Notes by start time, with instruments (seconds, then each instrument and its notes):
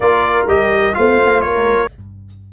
0.00 tuba A#3, trombone F4, horn A#4, trumpet D5
0.45 tuba G3, trombone G4, trumpet D#5
0.93 tuba A3, trombone F4, horn C5, trumpet F5
1.41 tuba A#3, horn A#4, trumpet C#5